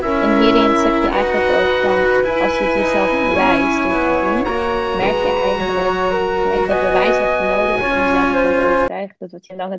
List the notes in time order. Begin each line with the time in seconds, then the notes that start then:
0.00 C#4 E4 A#4 E5
1.11 D#4 F#4 B4 F#5
2.23 E4 G#5
2.76 D#4
3.34 C#4 C#5
3.91 B3
4.44 A#3 F#4 A#5
5.01 G#3 B4
5.58 F#3 C#5
6.11 A#4
6.67 B3 D#5 G#5
7.79 C#4 F4 C#5
8.34 C5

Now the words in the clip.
En hierin zeg je eigenlijk ook van, als je het jezelf Mhm. bewijst door te doen, merk je eigenlijk, hè, dat bewijs heb je nodig om jezelf ervan te overtuigen dat wat je lange